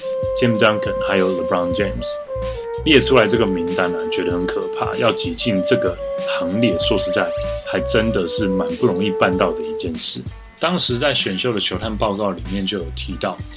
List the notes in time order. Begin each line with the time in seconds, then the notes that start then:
0.00 C5
1.98 D5
2.27 C5
2.55 A#4
2.83 A4
5.40 D5
5.96 C#5
6.51 D5
7.63 C#5
8.22 B4
8.76 A4